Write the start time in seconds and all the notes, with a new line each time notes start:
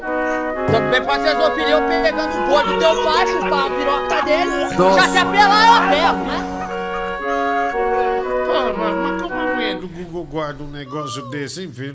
0.00 B3 D#4 F#4 D#5
0.52 C4 F#4 G#4
1.02 C#4 G#4 C#5 F5
1.33 B3
1.56 A#3 C#4 F#5
2.08 G#3 D#4 B4 G#5
2.33 F4
2.62 F#3 F#4 A#4 A#5
2.88 G#3 B4
3.13 A#3 C#5
3.40 F#3 A#4
3.64 B3 D#5 G#5
4.18 C#4 F4 C#5
4.47 F#5
4.70 F#3 C#4 A#4
6.66 A#4 C#5
7.18 C#4 G#4 F5
7.70 A#3 F#4 F#5
8.22 B3 B4 D#5
8.73 F#3 E4 A#4 C#5
9.28 B2 D#4 F#4 B4